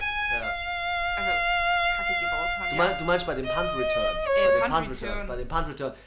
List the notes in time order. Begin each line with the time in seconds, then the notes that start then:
0.00 G#5
0.42 F5
3.43 D#5
4.26 C#5